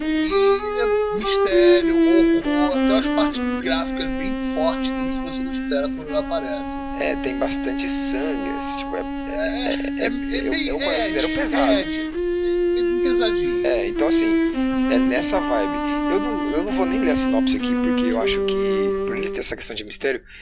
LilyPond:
\new Staff \with { instrumentName = "viola" } { \time 4/4 \tempo 4 = 99 dis'8 g'8 gis'4 g'8 f'8 e'4 | d'8 c'8 d'8 b8 c'2~ | c'2 cis'2~ | cis'1~ |
cis'2 dis'4 cis'8 dis'8 | f'2. e'4 | c'4 d'2~ d'8 c'8~ | c'4 b4 g2 | }